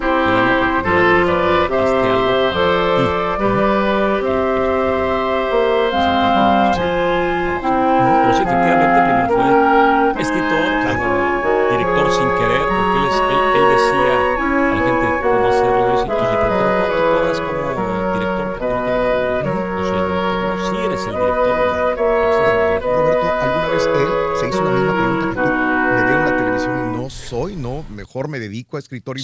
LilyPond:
<<
  \new Staff \with { instrumentName = "flute" } { \time 4/4 \tempo 4 = 71 c''4. d''8 e''4 d''4~ | d''4 e''2 f''4 | gis''4 g''4 f''4 g''4 | gis''2. ais''4~ |
ais''4 gis''4 fis''4 e''8 dis''8 | cis''2 dis''4 cis''4~ | cis''4 dis''4 e''4 dis''4 | cis''2 b'2 | }
  \new Staff \with { instrumentName = "oboe" } { \time 4/4 g'4 a'8 b'8 c''2 | b'4 c''2.~ | c''4. ais'8 gis'4 ais'4 | c''4 cis''2.~ |
cis''2. b'4~ | b'4 ais'4 b'4 ais'4~ | ais'4 b'4 cis''4 b'4~ | b'4 ais'4 fis'2 | }
  \new Staff \with { instrumentName = "clarinet" } { \time 4/4 e'4 f'4 g'4 a'4 | g'2. c'4 | f'4 e'4 c'4 cis'4 | dis'4 f'8 fis'8 gis'4. fis'8~ |
fis'4 e'4 fis'4 gis'4~ | gis'4 fis'2.~ | fis'1 | gis'4 fis'8 e'8 dis'2 | }
  \new Staff \with { instrumentName = "bassoon" } { \time 4/4 c'4 f4 c4 f4 | g4 c'4. ais8 gis8 g8 | f4 c'4 f4 ais4 | gis4 cis8 dis8 f4 fis8 gis8 |
ais8 b8 cis'8 b8 ais4 gis8 fis8 | e4 fis4 b,4 fis4~ | fis4 b4 ais4 b4 | e4 fis4 b,2 | }
>>